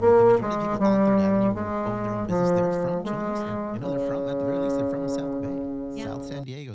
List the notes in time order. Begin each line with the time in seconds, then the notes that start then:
0.00 A#3
0.40 G#3
0.79 G3
1.54 G#3
2.28 F3
3.03 G#3
3.79 C#3